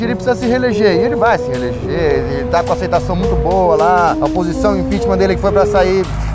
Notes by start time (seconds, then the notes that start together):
0.02 F#3
0.68 G#3
0.91 A#3
1.34 B3
1.82 F#3
2.07 A#3
2.27 B3
3.19 A#3
3.63 G#3
4.07 D#4
4.53 C4
4.97 A#3
5.46 G#3